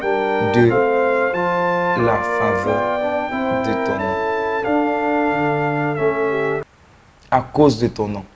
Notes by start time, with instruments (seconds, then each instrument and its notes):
0.00 tuba G3, trombone D4, horn A#4, trumpet G5
0.67 tuba A3, trombone C4, horn C5, trumpet F5
1.33 tuba F3, trombone F4, trumpet A5
1.98 tuba A#3, horn A#4, trumpet D5
2.63 tuba B3, horn D5, trumpet G5
3.00 trombone D4
3.31 tuba C4, trombone E4, horn C5
3.65 horn A#4
3.97 tuba C#4, horn A4, trumpet A5
4.64 trombone D4, tuba D4, trumpet F5
5.31 tuba D3
5.95 tuba A3, trombone C#4, trumpet E5
6.29 horn G4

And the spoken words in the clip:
de la faveur de ton nom. À cause de ton nom.